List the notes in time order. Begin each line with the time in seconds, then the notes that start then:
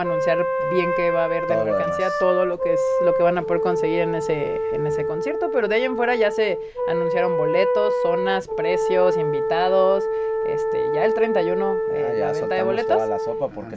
0.02 C5
1.68 D5
2.58 C5
3.38 A4
6.75 B4
8.47 A4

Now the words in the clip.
anunciar bien qué va a haber de Todo mercancía, todo lo que es lo que van a poder conseguir en ese en ese concierto, pero de ahí en fuera ya se anunciaron boletos, zonas, precios, invitados, este, ya el 31 eh, Ah, la ya venta de boletos, toda la sopa porque